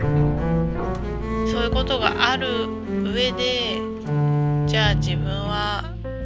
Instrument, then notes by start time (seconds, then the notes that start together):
double bass
0.01 D3
0.39 E3
0.83 F#3
1.01 G#3
1.21 A3
2.04 G#3
2.43 A3
2.85 G3
3.26 F#3
3.65 A3
4.05 D3